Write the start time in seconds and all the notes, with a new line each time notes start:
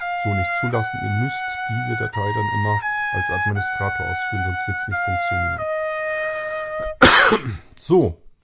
0.00 F5
0.72 F#5
2.12 A#5
2.82 G#5
3.54 F#5
4.91 F5
5.58 D#5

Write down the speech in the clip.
so nicht zulassen. Ihr müsst diese Datei dann immer als Administrator ausführen, sonst wird es nicht funktionieren. So,